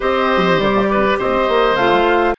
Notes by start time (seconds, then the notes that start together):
0.00 C4 G4 C5 D#5
0.58 G3 D5
0.91 B4
1.18 C4 C5 D#5
1.48 A#3
1.75 A3 F4 F5